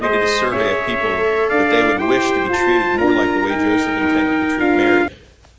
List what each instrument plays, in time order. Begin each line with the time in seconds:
0.00 tuba G#3, viola G#4, trumpet C5 D#5
0.50 tuba C#4, trumpet C#5 E5
1.01 tuba A3, viola A4
1.49 tuba D4, trumpet D5 F5
1.98 tuba E4, viola G4, trumpet C5 G5
2.48 tuba F4, viola F4, trumpet A5
2.97 tuba D4, trumpet A#4 A#5
3.48 viola D#4, tuba D#4, trumpet G5
4.58 tuba D4, viola F4, trumpet F5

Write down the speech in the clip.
we did a survey of people that they would wish to be treated more like the way Joseph intended to treat Mary,